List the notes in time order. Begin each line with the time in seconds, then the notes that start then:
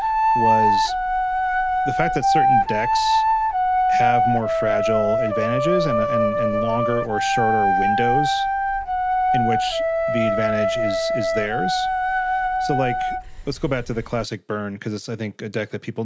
0.00 A5
0.87 F#5
2.20 G5
2.66 A5
3.51 F#5
4.41 E5
5.29 D5
7.07 G5
8.83 F#5
9.70 E5
11.47 F#5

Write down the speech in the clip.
was the fact that certain decks have more fragile advantages and and and longer or shorter windows in which the advantage is is theirs. So like let's go back to the classic burn because it's I think a deck that people